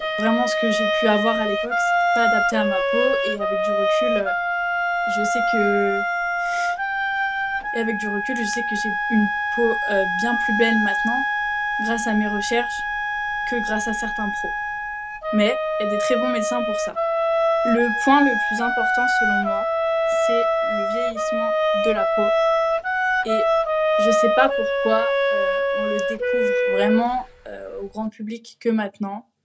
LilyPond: \new Staff \with { instrumentName = "clarinet" } { \time 4/4 \tempo 4 = 71 dis''2 f''4 cis''4 | dis''4 f''2. | g''4 gis''2.~ | gis''1~ |
gis''2 dis''2 | e''4 gis''4 fis''4 e''4~ | e''4 dis''4 e''4 fis''8 e''8 | dis''4 cis''2 b'4 | }